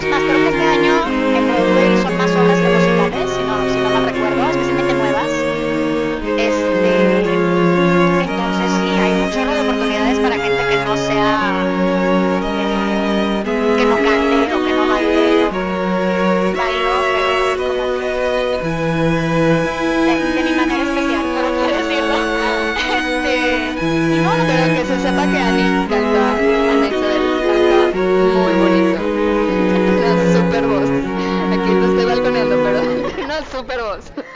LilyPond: <<
  \new Staff \with { instrumentName = "violin" } { \time 4/4 \tempo 4 = 58 ais'4 c''4 cis''4 dis''4 | cis''2 c''4 cis''4 | dis''2 f''8 dis''8 cis''4 | dis''4 e''4 dis''4 cis''4 |
e''4 dis''4 gis''2~ | gis''4 fis''2 gis''4 | fis''4 e''4 dis''4 cis''4 | b'2 ais'4 b'4 | }
  \new Staff \with { instrumentName = "violin" } { \time 4/4 fis'8 f'8 dis'4 gis'4 fis'4 | f'4 dis'2 f'4 | ais'4 gis'2 ais'4~ | ais'4 gis'4 fis'8 gis'8 ais'4 |
cis''4 b'2. | cis''2 b'2~ | b'8 ais'8 gis'4 fis'8 gis'8 ais'4 | gis'2 fis'2 | }
  \new Staff \with { instrumentName = "viola" } { \time 4/4 dis'8 cis'8 c'8 ais8 gis8 ais8 c'4~ | c'4 ais4 gis4. cis'8~ | cis'4 c'4 cis'2~ | cis'4 b8 cis'8 dis'8 e'8 fis'4~ |
fis'2 e'2~ | e'2 dis'4 e'8 dis'8 | cis'4 b8 cis'8 dis'8 f'8 fis'8 e'8 | dis'4 cis'2 b4 | }
  \new Staff \with { instrumentName = "cello" } { \time 4/4 dis4 gis8 fis8 f4 c4 | cis4 dis4 gis8 fis8 f4 | fis4 gis4 cis4 fis4 | g4 gis8 ais8 b4 fis4 |
ais4 b4 e4 e'8 dis'8 | cis'8 b8 a4 b4 e4 | fis4 gis8 ais8 b4 fis4 | gis8 fis8 f8 cis8 fis4 dis4 | }
>>